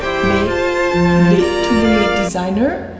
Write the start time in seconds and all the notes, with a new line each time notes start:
0.00 E4 G4 C5 G5
0.44 F4 A5
0.93 F3
1.38 A#3 D5 A#5
1.83 F5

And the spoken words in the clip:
mais les, tous les designers,